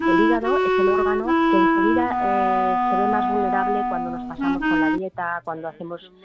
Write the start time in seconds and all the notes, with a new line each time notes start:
0.00 E4
0.41 F#4
1.23 E4
2.06 B3
4.37 C#4
4.58 D#4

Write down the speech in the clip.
El hígado es el órgano que enseguida eh, se ve más vulnerable cuando nos pasamos con la dieta, cuando hacemos